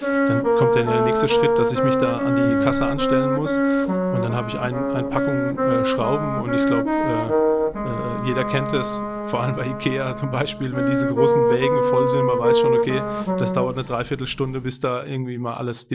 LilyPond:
\new Staff \with { instrumentName = "bassoon" } { \time 4/4 \tempo 4 = 140 cis'4 ais4 a4 ais4 | c'4 cis'2 c'4 | cis'4 fis4 gis4 cis4 | cis'4 c'4 gis4 cis'4 |
dis'4 dis4 gis2~ | gis1~ | gis4 cis'4 ais4 b4~ | b4 ais4 gis4 fis4 | }